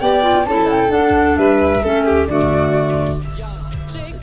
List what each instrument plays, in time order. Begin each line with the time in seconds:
0.00 tuba B3, clarinet G4, violin D5, flute G5
0.21 clarinet F4
0.45 tuba C#4, clarinet E4, violin A4, flute A5
0.70 flute G5
0.88 clarinet D4, tuba D4, flute F#5
1.36 tuba G3, violin B4, flute E5
1.83 tuba A3, clarinet C#4, violin A4
2.05 violin G4
2.27 tuba D3, clarinet A3, violin F#4, flute D5